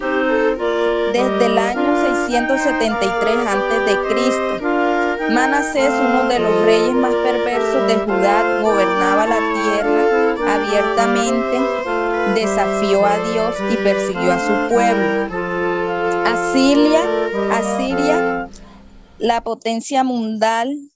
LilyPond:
<<
  \new Staff \with { instrumentName = "clarinet" } { \time 4/4 \tempo 4 = 104 c''4 d''4 dis''4 f''4 | g''4 f''4 g''4 dis''4 | f''4 g''4 f''4 dis''4 | d''4 e''4 f''4 g''4 |
a''8 g''8 f''4 g''4 f''8 e''8~ | e''8 f''4 e''4 d''4.~ | d''8 f''4 g''4 a''4 f''8~ | f''4 d''4 dis''4 f''4 | }
  \new Staff \with { instrumentName = "viola" } { \time 4/4 g'8 a'8 ais'2.~ | ais'8 c''8 d''2 c''4 | ais'2 c''4 a'4 | ais'2 c''4 d''4 |
cis''4 a'4 d''4. c''8~ | c''4 b'8 c''2 b'8~ | b'8 c''4 ais'4 a'4.~ | a'4 ais'2 a'4 | }
  \new Staff \with { instrumentName = "clarinet" } { \time 4/4 dis'4 f'4 g'4 f'4 | dis'4 ais'8 gis'8 g'2 | f'4 dis'4 c'4 f'4~ | f'4 g'4 f'4 e'8 d'8 |
e'4 f'8 e'8 d'8 g'4.~ | g'8 f'4 g'4 a'4 g'8~ | g'8 c'8 d'8 e'4 f'4.~ | f'2 g'8 ais8 c'4 | }
  \new Staff \with { instrumentName = "bassoon" } { \time 4/4 c'4 ais4 g4 d'4 | dis'4 ais4 b4 c'4 | d'4 dis'4 a4 f4 | ais4 a8 g8 a4 ais4 |
a4 d'8 c'8 ais8 a8 g8 c'8 | b8 a4 g4 f4 g8~ | g8 a4 g4 f4.~ | f4 ais8 a8 g4 f4 | }
>>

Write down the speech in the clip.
Desde el año 673 antes de Cristo, Manasés, uno de los reyes más perversos de Judá, gobernaba la tierra abiertamente, desafió a Dios y persiguió a su pueblo. Asiria, Asiria, la potencia mundial,